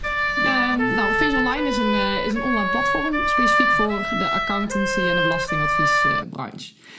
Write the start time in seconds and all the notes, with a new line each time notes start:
0.03 D5
0.78 A4
1.55 B4
2.34 C#5
3.12 D5
3.88 E5
4.69 C5
5.47 D5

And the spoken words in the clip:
ja, um, nou, Finch Online is een, is een online platform specifiek voor de accountancy en de belastingadviesbranche.